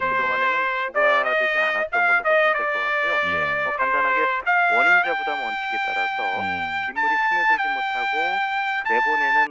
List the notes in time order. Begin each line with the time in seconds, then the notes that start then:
0.00 C5
0.94 D5
1.23 D#5
1.91 F5
2.23 D#5
2.53 D5
3.78 C5
4.46 F5
5.03 G5
6.95 A5
7.58 G5
8.84 A5